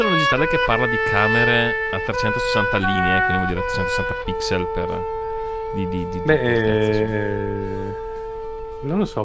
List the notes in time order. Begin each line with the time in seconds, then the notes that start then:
0.00 C#5
0.36 B4
0.69 A4
2.11 B4
2.81 F#4
3.55 B4
4.25 A4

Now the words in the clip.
era un digitale che parla di camere a 360 linee, quindi vuol dire 360 pixel per... Di, di, di, Beh, eh, non lo so